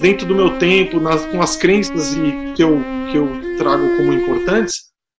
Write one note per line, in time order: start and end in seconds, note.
0.00 0.84 C4
0.84 1.70 D#4
1.71 2.57 C#4
2.59 3.42 C4
3.42 4.71 F4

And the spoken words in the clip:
dentro do meu tempo, nas, com as crenças e, que, eu, que eu trago como importantes,